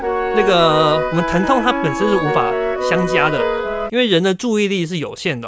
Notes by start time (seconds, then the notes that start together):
0.00 A#3 F#4 C#5 F#5
0.56 B3 B4 D#5
1.11 E4 G#5
1.41 D#4
1.65 C#4 C#5
1.97 B3
2.22 A#3 F#4 F#5
2.50 E5
2.75 B3 B4 D#5
3.34 A#3 G#4
3.62 G#3 E5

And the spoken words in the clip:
那个我们疼痛它本身是无法相加的，因为人的注意力是有限的。